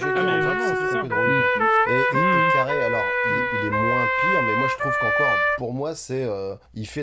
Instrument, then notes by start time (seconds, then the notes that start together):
trumpet
0.01 F#4
1.10 B4
1.59 A4
1.86 B4
2.13 C5
2.68 B4
3.71 C5
4.79 D5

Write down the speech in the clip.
Joker. Ah, mais vraiment, c'est ça. drôle. Mm. Et, Mm. Carré, alors, il, Mm. Il est moins pire, mais moi je trouve qu'encore, pour moi, c'est, euh, il fait